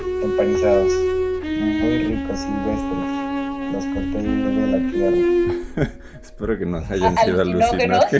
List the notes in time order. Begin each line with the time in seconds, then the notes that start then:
0.00 F#4
1.42 D#4
2.11 C#4
4.24 C4
4.92 F4